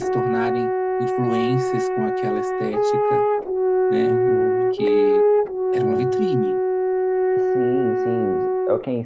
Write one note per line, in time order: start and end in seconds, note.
0.00 2.72 F#4
2.72 3.41 G#4
3.45 4.77 F#4
4.77 5.45 G#4
5.45 8.84 F#4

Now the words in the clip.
se tornarem influências com aquela estética, né? Uhum. Que era uma é. vitrine. Sim, sim, ok,